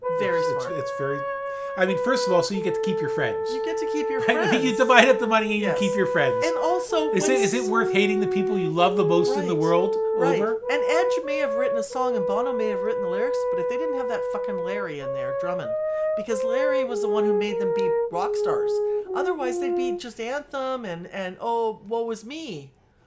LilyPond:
\new Staff \with { instrumentName = "horn" } { \time 4/4 \tempo 4 = 96 b'4 cis''2 b'4 | a'1~ | a'4 b'2 a'8 g'8 | fis'2 gis'4 a'4~ |
a'4 b'4 cis''4 b'4~ | b'1 | cis''4 dis''4 c''4 gis'4 | ais'4 gis'4. fis'8 f'4 | }